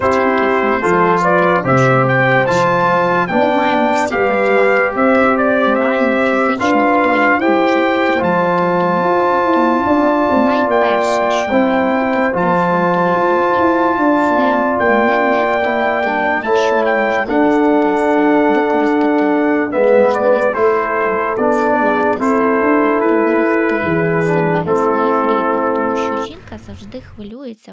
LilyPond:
<<
  \new Staff \with { instrumentName = "trumpet" } { \time 4/4 \tempo 4 = 73 c''4. d''8 e''8 g''8 a''4 | g''4 f''4 e''8 d''8 e''4 | f''4 g''4 a''2~ | a''4 g''2 a''4~ |
a''2 g''2 | a''8 g''8 fis''2. | e''8 d''8 c''4 d''4 c''4 | b'2 a'2 | }
  \new Staff \with { instrumentName = "horn" } { \time 4/4 g'4 a'8 b'8 c''2 | d''4 b'4 c''2 | b'4 c''2. | d''2 c''2~ |
c''4 d''2. | cis''4 a'2. | b'4 a'4. gis'8 a'4~ | a'4 gis'4 e'2 | }
  \new Staff \with { instrumentName = "trombone" } { \time 4/4 e'4 f'4 g'4 f'4 | d'4 g'2. | f'4 g'4 f'2~ | f'2 e'4 f'4~ |
f'2. e'8 d'8 | e'4 d'2. | b4 e'4 d'4 e'4~ | e'4. d'8 c'2 | }
  \new Staff \with { instrumentName = "tuba" } { \time 4/4 c'4 f4 c4 f4 | b4 g4 c'2 | d'4 e'4 f4 f'8 e'8 | d'8 c'8 ais4 c'4 f4 |
f'8 e'8 d'8 c'8 ais2 | a4 d'2. | gis4 a4 b4 c'8 d'8 | e'4 e4 a2 | }
>>